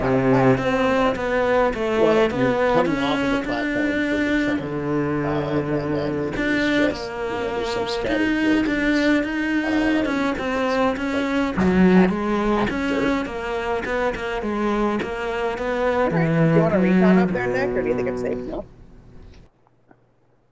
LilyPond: \new Staff \with { instrumentName = "cello" } { \time 4/4 \tempo 4 = 104 c4 c'4 b4 a4 | b4 cis'4 d'2 | d2. d'4 | ais2 dis'4 d'4 |
dis'4. cis'8 c'4 cis'4 | fis4 gis4 cis'4 ais4 | b8 ais8 gis4 ais4 b4 | e4 fis4 b,2 | }